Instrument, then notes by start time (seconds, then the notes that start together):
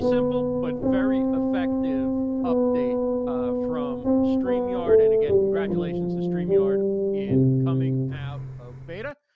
tuba
0.00 B3
0.82 C4
2.44 B3
4.04 C4
4.44 B3
4.87 A3
5.28 G3
5.69 F3
6.47 G3
7.29 C3